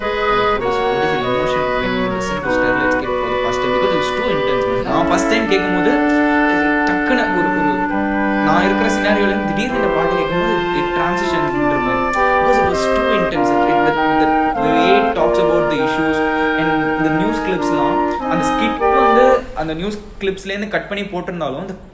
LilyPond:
<<
  \new Staff \with { instrumentName = "flute" } { \time 4/4 \tempo 4 = 99 dis''4 fis''4 dis''4 cis''4 | b'4 d''2. | e''4 fis''2. | a''4 g''2.~ |
g''4 a''2. | g''4 dis''4 f''4 g''4 | f''4 d''4 g''2~ | g''8 gis''8 ais''4 gis''4 g''4 | }
  \new Staff \with { instrumentName = "oboe" } { \time 4/4 b'4 cis''4. b'4 ais'8 | fis'4 b'2. | a'1~ | a'4 b'2. |
c''2. d''4~ | d''4 c''4 ais'2 | c''4 ais'2.~ | ais'2 dis''4 d''4 | }
  \new Staff \with { instrumentName = "clarinet" } { \time 4/4 gis'4 fis'2. | dis'4 fis'2 g'4 | e'4 d'2.~ | d'1 |
g'4 f'2. | g'2 f'4 dis'4 | c'4 f'4 dis'2~ | dis'4 f'4 dis'4 g'4 | }
  \new Staff \with { instrumentName = "bassoon" } { \time 4/4 gis4 ais4 b4 fis4 | b,4 b2. | cis'4 d'2. | fis4 g2. |
e4 f4 f'8 e'8 d'8 c'8 | b4 c'4 d'4 dis'4 | a4 ais4 dis2 | dis'4 d'4 c'4 ais4 | }
>>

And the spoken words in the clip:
uh, like what is what is your emotion when you listen to Sterlite Skid for the first time because it was too intense man. நான் first time கேட்கும்போது டக்குன்னு ஒரு ஒரு நான் இருக்கிற சினாரியோலேருந்து திடீர்னு இந்த பாட்டு கேட்கும்போது இட் ட்ரான்சிஷன்ன்ற மாதிரி because it was too intense it it that way talks about the issues and இந்த நியூஸ் கிளிப்ஸ்லாம் அந்த ஸ்கிட் வந்து அந்த நியூஸ் கிளிப்ஸ்லேருந்து கட் பண்ணி போட்டிருந்தாலும் அந்த